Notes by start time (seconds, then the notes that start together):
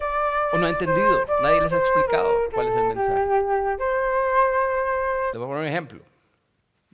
0.00 D5
0.85 C5
1.27 D5
1.70 C5
2.07 A#4
2.52 A4
2.95 G4
3.78 C5